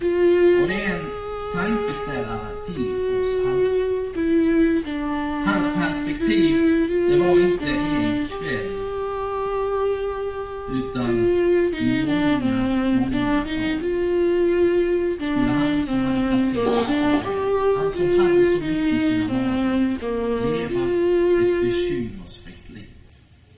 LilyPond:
\new Staff \with { instrumentName = "viola" } { \time 4/4 \tempo 4 = 87 f'4 gis'2. | fis'2 e'4 d'4~ | d'4 e'4 f'4 d'4 | g'1 |
f'4 dis'8 d'8 c'4 d'8 dis'8 | f'2 d'4 c'4 | ais8 d'8 g'4 f'4 dis'4 | c'4 ais4 f'2 | }